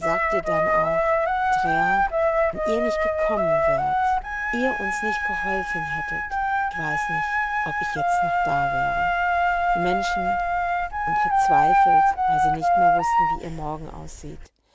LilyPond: \new Staff \with { instrumentName = "flute" } { \time 4/4 \tempo 4 = 143 e''4 dis''4 e''4 fis''4 | g''4 e''4 dis''2 | e''4 fis''4 gis''2~ | gis''2. g''4 |
gis''2. f''4~ | f''1~ | f''2 gis''4 g''4~ | g''4 fis''4 f''4 ais''4 | }